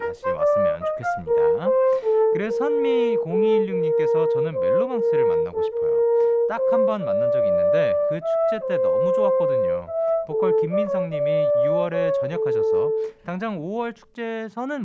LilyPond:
\new Staff \with { instrumentName = "horn" } { \time 4/4 \tempo 4 = 146 ais'8 c''8 d''4 dis''8 f''8 ais'4 | c''4 a'4 ais'2 | a'4 ais'2 c''4 | ais'4. a'8 ais'2 |
c''4 d''2. | e''4 c''2. | e''4 a'4 d''8 cis''8 d''4~ | d''4 cis''4 a'2 | }